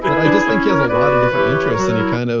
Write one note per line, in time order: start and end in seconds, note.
0.00 0.86 E4
0.00 0.22 E4
0.00 0.66 G#4
0.00 0.45 B4
0.22 0.44 D4
0.45 0.89 C#4
0.45 0.87 C#5
0.67 0.88 A#4
0.87 1.31 B3
0.87 1.32 F#4
0.87 1.73 B4
0.87 1.30 D5
1.31 1.74 E3
1.31 1.75 G4
1.31 2.17 C#5
1.73 2.18 F#3
1.73 1.96 F#4
1.73 2.16 A#4
1.96 2.18 E4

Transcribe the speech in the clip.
But I just think he has a lot of different interests, and he kind of